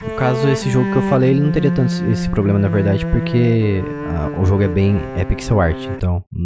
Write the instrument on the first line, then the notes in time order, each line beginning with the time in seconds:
cello
0.01 A3
0.60 G3
1.21 F3
2.41 E3
3.59 D3
4.79 C3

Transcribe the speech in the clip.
No caso, esse jogo que eu falei, ele não teria tanto esse problema, na verdade, porque ah, o jogo é bem. é pixel art, então